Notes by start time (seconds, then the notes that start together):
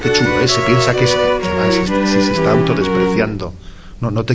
0.00 D4 F#4 A4 F#5
0.25 B4
0.46 A#3 C#5 E5
0.93 B3 B4 D5
1.39 F#3 A#4 C#5
1.66 E4
1.86 G3 D4 B4
2.33 E3 C#4 G4
2.79 F#3 F#4 A#4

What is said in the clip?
qué chulo es, se piensa que, es, que va, si, se está autodespreciando no, no te